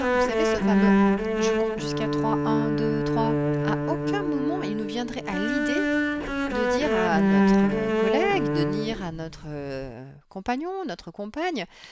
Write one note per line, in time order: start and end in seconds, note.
0.00 0.28 B3
0.28 0.58 A3
0.60 1.18 G3
1.18 1.77 A3
1.77 5.31 D3
5.31 6.20 D4
6.26 6.50 C#4
6.50 6.80 B3
6.83 7.10 A3
7.10 7.70 G3
7.70 8.29 A3
8.32 8.91 D3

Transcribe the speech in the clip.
Hein. Vous savez, ce fameux je compte jusqu'à 3, 1, 2, 3. À aucun moment il nous viendrait à l'idée de dire à notre euh, collègue, de dire à notre euh, compagnon, notre compagne,